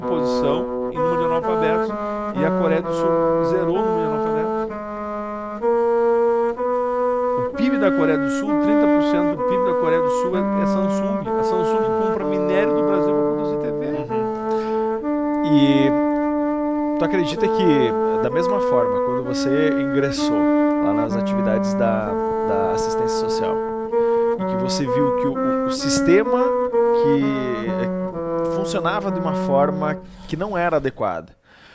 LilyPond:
\new Staff \with { instrumentName = "bassoon" } { \time 4/4 \tempo 4 = 64 b,4 b8 a8 gis8 fis8 e4 | a4 gis4 ais4 b4 | cis'4 d'4 b4 g4 | a4 d2 a4 |
d'2~ d'8 a4 b8~ | b8 cis'4 d'4 g4 a8~ | a4. ais8 fis8 b8 c'8 cis'8 | b8 ais8 gis8 fis8 e4 fis4 | }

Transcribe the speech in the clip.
posição em número de analfabetos e a Coreia do Sul zerou o número de analfabetos. O PIB da Coreia do Sul, 30% do PIB da Coreia do Sul é, é Samsung. A Samsung uhum. compra minério do Brasil para produzir TV. Uhum. E tu acredita que, da mesma forma, quando você ingressou lá nas atividades da, da assistência social e que você viu que o, o sistema que eh, funcionava de uma forma que não era adequada,